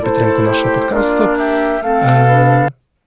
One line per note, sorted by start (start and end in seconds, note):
0.00 0.90 A3
0.00 0.90 E4
0.00 0.47 A4
0.00 0.91 C5
0.49 0.94 G4
0.90 1.80 A#3
0.90 1.81 D4
0.90 1.38 F4
0.90 1.36 D5
1.37 1.82 G4
1.37 1.81 E5
1.81 2.26 A3
1.81 2.26 C4
1.81 2.68 A4
1.81 2.68 F5
2.26 2.68 B3
2.26 2.68 D4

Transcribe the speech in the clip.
підтримку нашого подкасту. Е,